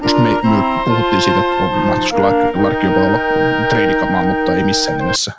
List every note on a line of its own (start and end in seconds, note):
0.00 0.42 D4
0.00 0.40 F4
0.00 0.42 A#4
0.00 0.85 A#5
0.40 0.82 C4
0.40 0.85 E4
0.40 2.11 C5
0.85 1.70 F4
0.85 1.68 F4
0.85 2.09 A5
1.68 2.10 F3
1.68 2.11 D#4
2.09 2.53 A#3
2.09 2.52 D4
2.09 4.98 A#4
2.09 2.51 F5
2.52 5.16 D#3
2.52 5.16 D#4
2.52 5.16 G5
4.99 5.16 C5